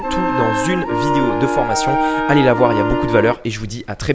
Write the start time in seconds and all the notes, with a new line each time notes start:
0.00 C4 D#4 C5 A5
0.62 G#5
0.83 D4 F4 A#4 A#5
1.27 G#5
1.68 D#4 G5
2.11 G#5
2.51 D4 F4 A#5